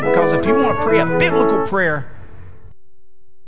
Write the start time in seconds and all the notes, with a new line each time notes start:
0.00 G#3 B3 E4 E5
0.20 D5
0.43 A3 C#4 C#5
0.64 A4
0.75 D4
0.85 E3 E4 B4
1.07 B3 G#4
1.26 A3 C#4 E4 A4